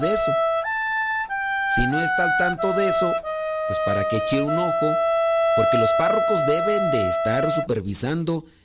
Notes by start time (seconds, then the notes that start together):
0.00 E5
0.63 A5
1.28 G5
1.91 F#5
2.57 E5
3.22 D#5
4.46 E5